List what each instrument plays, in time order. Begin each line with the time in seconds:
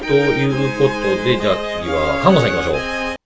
0.00 viola D#4, cello D#4, violin A#4 G5
0.49 cello G#3, violin C5 G#5
1.38 viola G#4, violin D#5
1.82 cello C#4, violin C#5 F5
2.28 violin F#5
2.71 cello C4, violin D#5 G#5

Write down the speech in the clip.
ということで、じゃあ次は、看護さん行きましょ